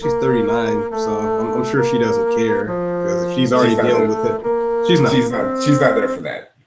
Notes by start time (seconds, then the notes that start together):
0.02 A#3
0.90 A3
1.76 A#3
2.66 F3
3.50 A3
4.43 A#3
5.29 C4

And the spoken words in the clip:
she's 39, so I'm, I'm sure she doesn't care because if she's already She's dealing there. with it, she's not. She's not. She's not there for that.